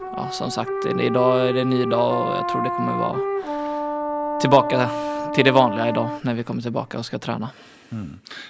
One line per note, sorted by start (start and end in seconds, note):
0.00 0.66 F#4
0.66 2.05 G4
2.09 3.12 F4
3.12 3.43 G4
3.43 6.23 D4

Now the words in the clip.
ja, som sagt, idag är det en ny dag och jag tror det kommer vara tilbake til det i dag når vi kommer tillbaka och ska träna.